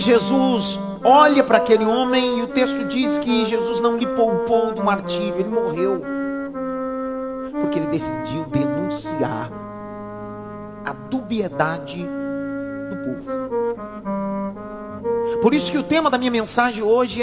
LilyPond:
\new Staff \with { instrumentName = "bassoon" } { \time 4/4 \tempo 4 = 120 g2 c'4 b8 a8 | b4 cis'4 d'8 a8 ais4 | c'8 ais8 a8 g8 f4 ais8 c'8 | cis'4 c'2 d'4 |
dis'4 d'4 dis'4 gis4~ | gis2. cis4 | cis'2~ cis'8 c'8 ais8 gis8 | g4 gis4 ais4 f4 | }